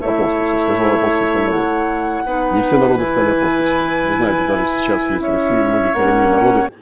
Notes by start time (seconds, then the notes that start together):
0.00 A3 E4 C#5 E5
1.49 F#5
2.25 B3 D#4 B4
2.95 E3 E4 G#5
4.45 E4
5.19 C#4 C#5 E5
5.93 A#3 C#4 F#5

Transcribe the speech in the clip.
апостольство. Скажу о апостольском народе. Не все народы стали апостольскими. Вы знаете, даже сейчас есть в России многие коренные народы,